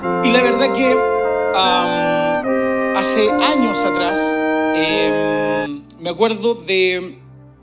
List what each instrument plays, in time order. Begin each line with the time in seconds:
0.00 tuba F3, trombone C4, horn A4, trumpet F5
0.40 tuba G3, horn A#4
0.80 tuba A3, trombone F4, horn C5
1.23 trombone D#4
1.62 tuba B3, trombone D4, horn D5, trumpet G5
2.42 tuba C4, trombone G4, horn C5, trumpet D#5
3.25 tuba D4, trombone F4, trumpet F5
3.64 horn A#4
4.05 trombone D#4, tuba D#4, trumpet G5
4.86 tuba G#3, horn C5, trumpet G#5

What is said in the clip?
Y la verdad que hace años atrás, em, me acuerdo de